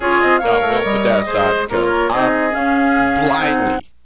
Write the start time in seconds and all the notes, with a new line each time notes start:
0.00 C#4 F4 G#4 C#5
0.21 C4 D#5
0.38 A#3 A#4 C#5 F5
0.61 A3
0.82 G3 D#5
1.25 G#3 G#4 C5
1.68 A#3 F4 A#4 C#5
2.11 C4 D#4 G#4 D#5
2.50 C#4 F5
3.35 C4 D#4 F#5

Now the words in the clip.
Yeah. No, we don't put that aside because I'm blindly